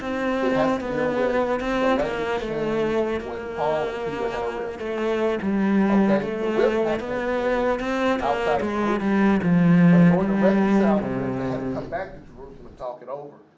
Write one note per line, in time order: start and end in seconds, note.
0.00 0.80 C4
0.80 1.60 B3
1.60 2.00 C4
2.00 2.40 A#3
2.40 3.20 A3
3.20 4.78 A#3
4.78 5.38 A3
5.41 6.20 G3
6.20 7.00 A3
7.00 7.79 B3
7.79 8.19 C4
8.19 8.59 A#3
8.60 9.00 G#3
9.00 9.40 G3
9.43 10.19 F3
10.19 10.99 G3
10.99 11.79 C3